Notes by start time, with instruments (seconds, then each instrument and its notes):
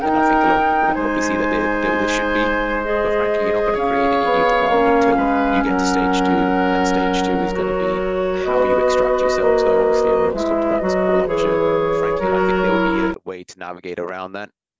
0.00 bassoon D#4, clarinet D#4, oboe A#4, flute G5
0.94 bassoon G#3, oboe C5, flute G#5
2.83 clarinet G#4, flute D#5
3.73 bassoon C#4, oboe C#5, flute F5
4.24 bassoon B3
4.69 bassoon A#3, clarinet C#4
5.16 bassoon G#3, oboe B4
5.64 bassoon F#3, oboe A#4, flute F#5
7.51 clarinet F#4, flute C#5
8.43 bassoon B3, oboe B4, flute D#5
9.41 bassoon A#3
10.33 bassoon G#3, clarinet E4, flute E5
10.79 bassoon F#3, clarinet F#4, flute D#5
11.26 bassoon E3, clarinet G#4, flute C#5
12.19 bassoon F#3, clarinet F#4, oboe A#4
12.67 clarinet E4